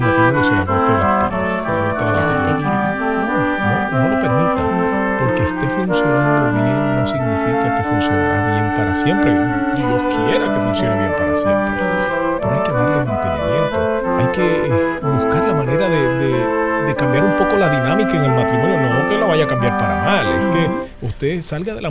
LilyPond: <<
  \new Staff \with { instrumentName = "flute" } { \time 4/4 \tempo 4 = 92 b'4 c''4 d''2~ | d''2 e''8 d''8 c''4~ | c''4 d''4 e''4. f''8 | fis''1 |
e''4 d''4 b'8 c''8 d''4 | e''8 d''8 c''4 b'4 a'4 | b'4 c''4 d''4 e''4~ | e''4 d''2 c''4 | }
  \new Staff \with { instrumentName = "oboe" } { \time 4/4 g'8 fis'8 e'4 a'8 g'8 fis'4 | g'2. a'4~ | a'8 g'8 f'4 ais'4 a'4~ | a'2. b'4~ |
b'8 a'4 g'4. a'8 fis'8 | b'4. a'4 gis'8 e'4 | gis'4 a'4 g'2 | a'2 g'2 | }
  \new Staff \with { instrumentName = "clarinet" } { \time 4/4 e'8 d'8 c'8 b8 a4. c'8 | b8 c'8 d'8 b8 c'2 | dis'4 d'2 cis'4 | d'1~ |
d'2~ d'8 e'8 a8 d'8 | b8 a16 gis16 a8 c'8 f'8 e'8 c'4 | e'2 d'4 c'4~ | c'2 b4 e'4 | }
  \new Staff \with { instrumentName = "bassoon" } { \time 4/4 e4 a8 g8 fis8 e8 d4 | g8 a8 b8 g8 c'8 b8 a8 g8 | f4 ais8 a8 g4 a4 | d2 d'8 cis'8 b8 a8 |
g8 fis8 d8 g8 fis8 e8 fis8 b8 | gis8 e8 a8 f8 d8 e8 a,4 | e4 a4 b4 c'4 | a4 f4 g4 c4 | }
>>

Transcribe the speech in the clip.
matrimonio se le agote las pilas, se le agote la, La batería. batería no. No, no, no lo permita. No. Porque esté funcionando bien no significa que funcionará bien para siempre. Dios quiera que funcione bien para siempre. Claro. Pero hay que darle mantenimiento. Hay que eh, buscar la manera de, de- de cambiar un poco la dinámica en el matrimonio. No que la vaya a cambiar para mal. Es que usted salga de la